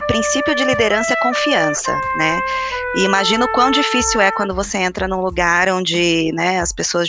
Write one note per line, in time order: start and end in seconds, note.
0.00 0.89 D5
0.89 1.31 E5
1.31 1.76 D5
1.84 2.71 C5
2.71 3.15 B4
3.15 4.51 A4